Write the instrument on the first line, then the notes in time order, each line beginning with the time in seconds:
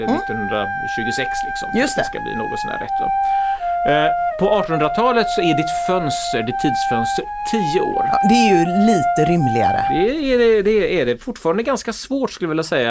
flute
0.00 G5
2.12 G#5
2.85 G5
3.58 F5
4.30 D#5
4.68 F5
6.48 G5
7.21 G#5
7.93 G5
8.64 F5
9.37 G5